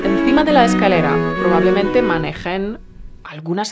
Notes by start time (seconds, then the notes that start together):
0.00 A3 C#4 E4 C#5
0.22 G#3
0.45 F#3 B3 D#4 D#5
0.90 E3 G#4 C#5
1.36 F#3 A#3 F#4
1.80 B2 D#4 B4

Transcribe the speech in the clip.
encima de la escalera, probablemente manejen algunas